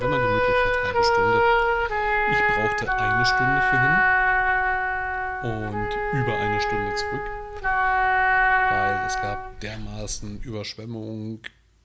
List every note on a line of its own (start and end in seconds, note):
0.00 0.94 B4
0.94 1.89 A#4
1.89 2.84 G#4
2.86 5.71 F#4
5.71 7.61 G#4
7.61 9.52 F#4